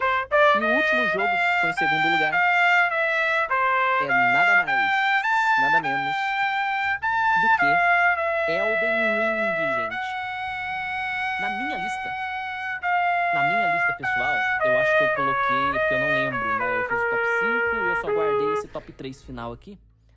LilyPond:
\new Staff \with { instrumentName = "trumpet" } { \time 4/4 \tempo 4 = 103 c''8 d''8 dis''4 f''4 g''4 | f''4 e''4 c''4 f''4 | g''4 a''4 g''2 | a''4 f''4 e''2~ |
e''4 fis''2.~ | fis''2 f''2 | fis''4 dis''4 cis''4 dis''4 | cis''8 b'8 ais'2 gis'4 | }